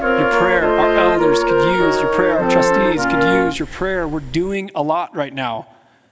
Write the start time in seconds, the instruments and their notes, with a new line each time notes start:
0.00 bassoon C4, oboe F4, clarinet A#4, flute C#5
0.30 bassoon A#3
0.59 bassoon A3, clarinet F4, oboe C5, flute D#5
1.17 bassoon A#3, oboe A#4, flute C#5
1.47 flute C5
1.74 bassoon D#3, clarinet F#4, flute C#5
2.08 clarinet D#4
2.35 bassoon F3, clarinet C4, oboe A4, flute C5
2.67 clarinet C#4
2.79 clarinet D#4
2.93 bassoon A#2, clarinet C#4, oboe F4, flute A#4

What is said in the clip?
your prayer. Our elders could use your prayer. Our trustees could use your prayer. We're doing a lot right now.